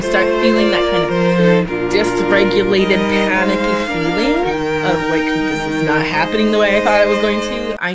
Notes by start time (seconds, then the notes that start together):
0.00 A3 F4 C5
0.52 A#3 D5
0.84 A#4
1.08 F3 C5
1.37 D#4 A4
1.66 A#2 D4 F4 A#4
2.76 G3 D#4 A#4 D#5
3.33 G#3 C5 F5
3.86 A#3 D4 A#4
4.44 D#3 D#4 G5
4.99 D#4
5.55 D#3
6.10 G#3 C5 D#5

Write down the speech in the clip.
start feeling that kind of dysregulated, panicky feeling of like, mm-hmm. this is mm-hmm. not happening the way I thought it was going to, I